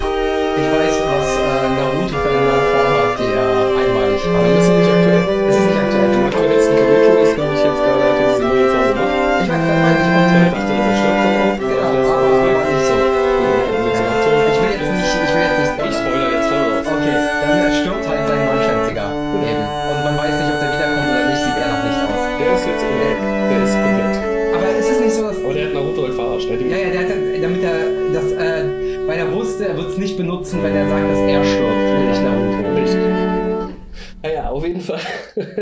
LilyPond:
<<
  \new Staff \with { instrumentName = "violin" } { \time 4/4 \tempo 4 = 57 dis''2 f''4 dis''8 d''8~ | d''2 c''4 d''4 | e''8 f''8 g''4 f''4 e''4~ | e''4 f''4 g''4 e''4 |
fis''4 e''4 fis''2~ | fis''2 e''4. d''8~ | d''1~ | d''4 b'2 a'4 | }
  \new Staff \with { instrumentName = "viola" } { \time 4/4 ais'4 c''4 d''4 c''4~ | c''4 b'4 a'4 g'4~ | g'4 c''4 b'4 g'4 | c''2 b'4 a'4~ |
a'1~ | a'4 b'2 a'4 | fis'1~ | fis'4 d'2. | }
  \new Staff \with { instrumentName = "horn" } { \time 4/4 g'2 gis'4 g'4 | gis'4 g'8 f'8 e'4 d'4 | c'8 d'8 e'4 d'4 c'4 | g'4 a'4 d'4 e'4 |
d'4 cis'4 d'2~ | d'2. cis'4 | a1~ | a4 g2 a4 | }
  \new Staff \with { instrumentName = "cello" } { \time 4/4 dis'4 c'4 b4 c'4 | f4 g4 a4 b4 | c'4 e8 f8 g4 c4 | c'8 b8 a4 b4 cis'4 |
d'4 a4 d2 | d'8 cis'8 b8 a8 g4 a4 | d1~ | d4 g,4 g4 fis4 | }
>>